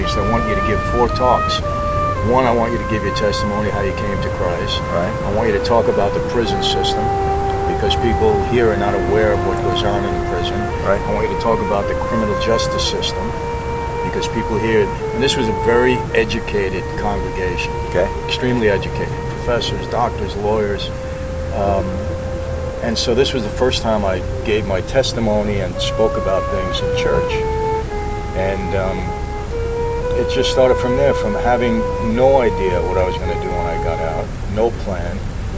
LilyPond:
\new Staff \with { instrumentName = "flute" } { \time 4/4 \tempo 4 = 56 d''4 dis''8 d''8 c''2~ | c''4 b'4 g'2 | f'2 ais'4 c''4 | ais'2 a'4 ais'4~ |
ais'2. c''4~ | c''1 | cis''4 b'8 a'8 gis'4. ais'8 | b'2 ais'4 gis'4 | }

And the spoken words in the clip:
He said, "I want you to give four talks. One, I want you to give your testimony how you came to Christ. Right. I want you to talk about the prison system." Because people here are not aware of what goes on in prison. Right. I want you to talk about the criminal justice system because people here, and this was a very educated congregation, Okay. extremely educated, professors, doctors, lawyers. Um, and so this was the first time I gave my testimony and spoke about things in church. And um, it just started from there, from having no idea what I was going to do when I got out, no plan.